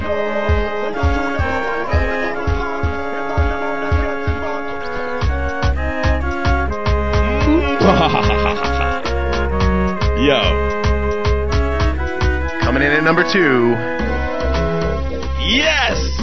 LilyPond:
<<
  \new Staff \with { instrumentName = "clarinet" } { \time 4/4 \tempo 4 = 128 dis''2 f''4 g''4 | gis''4 f''2.~ | f''2.~ f''16 fis''8.~ | fis''16 gis''4 f''4 dis''4.~ dis''16~ |
dis''16 f''4 dis''4 f''4 cis''8.~ | cis''16 dis''2.~ dis''8.~ | dis''8 e''4 fis''4 gis''4.~ | gis''8 fis''8 gis''4 fis''8 e''4. | }
  \new Staff \with { instrumentName = "trumpet" } { \time 4/4 c''2 cis''2 | dis''4 cis''2.~ | cis''1~ | cis''16 dis''4 cis''4 c''4.~ c''16~ |
c''16 cis''4 c''4 cis''4 f'8.~ | f'16 cis''4 c''2~ c''8.~ | c''8 cis''4 b'2 cis''8~ | cis''4 b'2. | }
  \new Staff \with { instrumentName = "horn" } { \time 4/4 gis'2. ais'4 | gis'1~ | gis'2.~ gis'16 cis'8.~ | cis'16 dis'4 f'8 fis'8 gis'4.~ gis'16~ |
gis'2.~ gis'16 ais'8.~ | ais'4~ ais'16 gis'2~ gis'8.~ | gis'4. fis'4 e'4.~ | e'2 dis'4 gis'4 | }
  \new Staff \with { instrumentName = "cello" } { \time 4/4 gis2 cis'4 c'8 ais8 | c'4 cis'2.~ | cis'2~ cis'16 b4 ais8.~ | ais16 c'4 cis'4 gis4.~ gis16~ |
gis16 cis'4 gis4 cis'8 c'8 ais8 gis16~ | gis16 fis4 gis2~ gis8.~ | gis8 cis'8 dis'8 e'8 dis'8 e'8 dis'8 cis'8 | b8 a8 b2 e4 | }
>>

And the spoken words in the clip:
know. Say ya true them woman want to give with some. It burn them out and get in man. Mm. Yo. Coming in at number two. Yes!